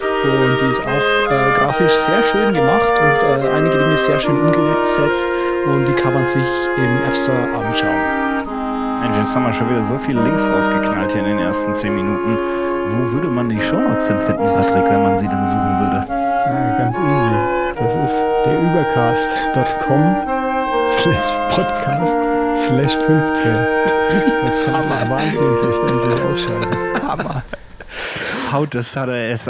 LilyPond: <<
  \new Staff \with { instrumentName = "flute" } { \time 4/4 \tempo 4 = 71 dis''4. f''8 g''4 f''4 | dis''4 d''4 c''2 | ais'2 gis'2 | dis''4 c''4 cis''2 |
dis''4 f''4 fis''4 f''8 fis''8 | gis''4 fis''4 g''2~ | g''4 f''2 g''4~ | g''2 d''4 c''4 | }
  \new Staff \with { instrumentName = "oboe" } { \time 4/4 ais'4 c''8 d''8 dis''4 d''4 | c''4 ais'2 gis'4~ | gis'4 g'4 dis'2 | ais'4 gis'2.~ |
gis'1 | cis''8 b'8 ais'2. | c''2 ais'2~ | ais'2.~ ais'8 a'8 | }
  \new Staff \with { instrumentName = "clarinet" } { \time 4/4 g'4 gis'4 ais'4. gis'8 | g'4 f'2.~ | f'4 dis'8 cis'8 c'2 | dis'2 f'2 |
dis'4 cis'4 c'4 cis'8 dis'8 | f'4 dis'2.~ | dis'2 d'4 dis'4~ | dis'2 f'2 | }
  \new Staff \with { instrumentName = "bassoon" } { \time 4/4 dis'4 gis4 dis4 ais4 | c'4 d'8 dis'8 f'2 | cis'4 dis'4 gis2 | g4 gis4 cis2 |
c'4 ais4 gis4 cis'4 | cis4 dis2 dis'8 d'8 | c'8 ais8 gis4 ais4 dis4~ | dis2 ais4 f4 | }
>>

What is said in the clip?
Und die ist auch äh, grafisch sehr schön gemacht und äh, einige Dinge sehr schön umgesetzt. Und die kann man sich im App Store anschauen. Mensch, jetzt haben wir schon wieder so viele Links rausgeknallt hier in den ersten zehn Minuten. Wo würde man die Shownotes denn finden, Patrick, wenn man sie denn suchen würde? Ah, ganz easy. Das ist derübercast.com slash podcast slash 15. Jetzt kann ich das Warnblinklicht endlich ausschalten. Hammer. Haut, das hat er es.